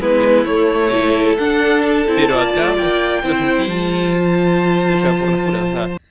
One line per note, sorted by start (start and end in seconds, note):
0.00 0.45 G#3
0.00 0.46 B3
0.00 0.92 E4
0.00 0.44 B4
0.44 1.37 A3
0.44 0.91 A3
0.44 1.37 C#5
0.91 1.37 E4
0.91 2.29 A4
1.38 2.07 D4
1.38 1.82 F#5
1.82 2.74 A5
2.07 2.30 C4
2.07 2.30 E4
2.29 2.54 A#3
2.29 3.24 F4
2.29 3.21 D5
2.55 2.77 A3
2.77 3.22 A#3
2.77 3.69 G5
3.22 3.66 C4
3.22 3.69 E4
3.22 5.97 C5
3.66 5.97 F3
3.66 5.97 F4
3.66 5.97 A5